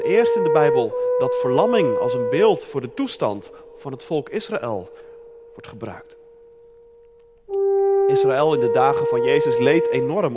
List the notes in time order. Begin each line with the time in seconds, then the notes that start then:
0.00 A#4
0.89 B4
2.63 A#4
7.48 G4
8.38 A#4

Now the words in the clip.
eerst in de Bijbel dat verlamming als een beeld voor de toestand van het volk Israël wordt gebruikt. Israël in de dagen van Jezus leed enorm